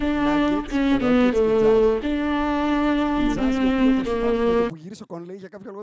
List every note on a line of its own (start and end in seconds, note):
0.00 0.65 D4
0.71 1.00 C#4
1.00 1.32 B3
1.32 2.00 A3
2.02 3.37 D4
3.37 4.04 C4
4.04 4.70 A#3